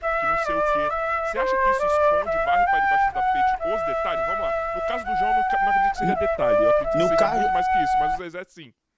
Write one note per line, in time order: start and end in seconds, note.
0.01 0.45 E5
0.45 0.90 D5
0.90 1.34 E5
1.35 1.79 C5
1.79 2.23 D5
2.25 2.45 E5
2.45 2.66 F5
2.66 3.11 G5
3.12 3.57 F#5
3.59 5.04 E5
5.04 5.48 F#5
5.48 5.93 G5
5.95 6.15 F#5
6.15 6.37 E5
6.38 6.82 D5
6.83 7.27 E5
7.27 8.17 F#5